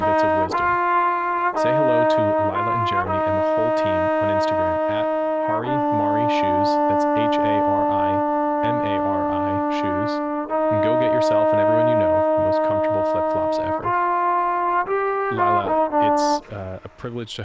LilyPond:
\new Staff \with { instrumentName = "trombone" } { \time 4/4 \tempo 4 = 117 dis'4 f'2 dis'4~ | dis'4 f'4 dis'2~ | dis'2. d'4~ | d'1~ |
d'1~ | d'8 dis'2.~ dis'8~ | dis'2. f'4~ | f'4 g'4 f'8 dis'8 d'4 | }